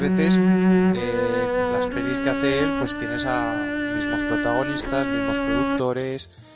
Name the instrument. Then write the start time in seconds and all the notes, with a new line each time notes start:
cello
0.00 F#3
0.95 B3
1.91 C#4
2.86 D4
4.85 C#4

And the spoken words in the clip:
veces eh, las pelis que hace él, pues tienes a mismos protagonistas, mismos productores,